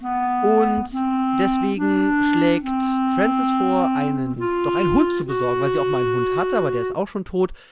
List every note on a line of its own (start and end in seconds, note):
0.00 0.87 B3
0.91 1.75 C4
1.75 2.61 D4
2.61 4.35 C4
4.38 5.25 F4
5.26 6.94 F#4